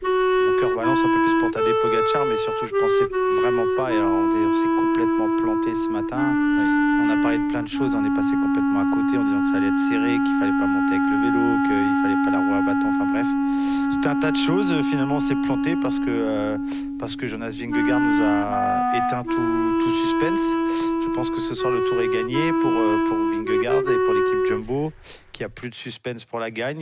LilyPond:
\new Staff \with { instrumentName = "clarinet" } { \time 4/4 \tempo 4 = 78 fis'4 e'4 a'4. g'8 | fis'4 e'2. | d'2 cis'2~ | cis'1~ |
cis'1~ | cis'2. d'4 | b4 e'2. | fis'4 e'4. fis'16 g'16 fis'4 | }